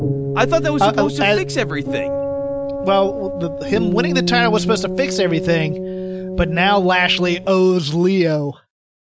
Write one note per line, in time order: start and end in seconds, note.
0.00 1.85 C#3
1.85 3.72 C#4
3.74 4.64 F3
4.64 7.45 F#3